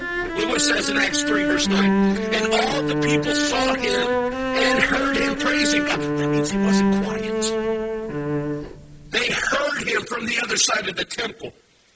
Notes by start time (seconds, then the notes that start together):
0.00 F4
0.28 E4
0.52 D4
0.81 C#4
1.10 D4
1.64 G3
2.14 A3
2.71 D3
3.24 D4
3.51 C4
3.78 B3
4.32 C4
4.84 C#4
5.37 D4
5.95 D3
6.50 G3
7.04 A3
8.09 D3